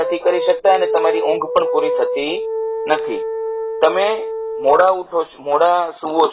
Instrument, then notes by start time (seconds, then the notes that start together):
horn
0.00 C5
0.22 B4
0.64 A4
1.43 B4
2.27 A4